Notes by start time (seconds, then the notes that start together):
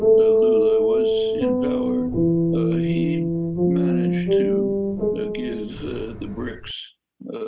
0.00 A3
1.40 B3
2.14 E3
3.56 F3
4.26 G3
4.99 G#3